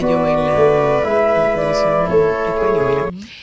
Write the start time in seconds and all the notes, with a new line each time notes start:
0.00 B3 F#4 B4 D5
0.55 A3
1.02 G#3 E4 E5
1.56 D5
2.06 A3 A4 C#5
2.57 G#4